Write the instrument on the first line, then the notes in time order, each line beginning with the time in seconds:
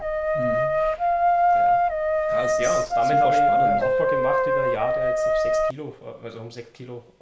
flute
0.00 D#5
0.97 F5
1.89 D#5
2.89 F5
3.81 C5
4.76 D#5